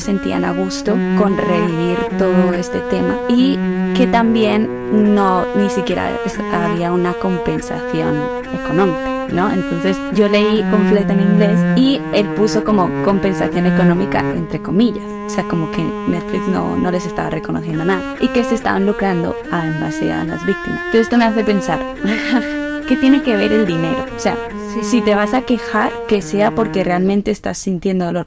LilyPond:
\new Staff \with { instrumentName = "cello" } { \time 4/4 \tempo 4 = 71 cis'4 fis8 gis8 ais8 fis8 b4 | fis4 b,4 b4 ais8 gis8 | ais4 b4 c'4 cis'4 | gis8 fis8 f4 dis4 cis8 dis8 |
f8 cis8 gis2.~ | gis4 cis'8 c'8 ais4 dis'4 | f'4 c'4 d'4 dis'8 d'8 | c'8 ais8 gis4 ais4 dis4 | }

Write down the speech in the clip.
sentían a gusto con revivir todo este tema y que también no ni siquiera había una compensación económica, ¿no? Entonces yo leí completo en inglés y él puso como compensación económica entre comillas, o sea, como que Netflix no, no les estaba reconociendo nada y que se estaban lucrando a, en base a las víctimas. Entonces esto me hace pensar, ¿qué tiene que ver el dinero? O sea, si te vas a quejar, que sea porque realmente estás sintiendo dolor,